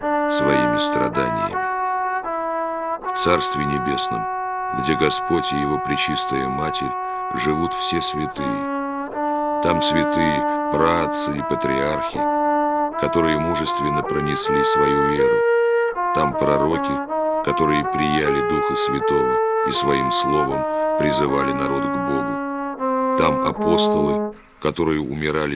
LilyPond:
\new Staff \with { instrumentName = "trombone" } { \time 4/4 \tempo 4 = 79 d'4. e'8 fis'4 e'4 | fis'1~ | fis'2. cis'4 | d'2. e'4 |
d'4 e'4 f'8 g'8 a'4 | ais'4 f'8 dis'8 cis'8 dis'8 f'8 fis'8 | gis'4 a'4 f'4 dis'4 | cis'2 c'4 gis4 | }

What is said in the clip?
своими страданиями. В Царстве Небесном, где Господь и Его Пречистая Матерь живут все святые. Там святые праотцы и патриархи, которые мужественно пронесли свою веру. Там пророки, которые прияли Духа Святого и своим словом призывали народ к Богу. Там апостолы, которые умирали